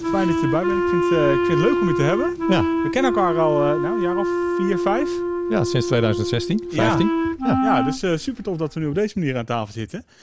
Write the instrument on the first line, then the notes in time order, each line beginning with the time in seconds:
clarinet
0.00 E4
0.60 F4
2.36 E4
2.94 F4
6.76 E4
7.37 C4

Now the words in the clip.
Fijn dat je erbij bent. Ik vind, uh, ik vind het leuk om je te hebben. Ja. We kennen elkaar al uh, nou, een jaar of vier, vijf. Ja, sinds 2016, 15. Ja, ja. ja dus super tof dat we nu op deze manier aan tafel zitten.